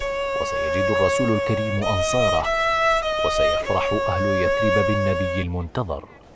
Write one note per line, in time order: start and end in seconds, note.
0.00 1.81 C#5
1.81 2.42 D#5
2.44 3.02 E5
3.02 3.62 D#5
3.65 5.44 C#5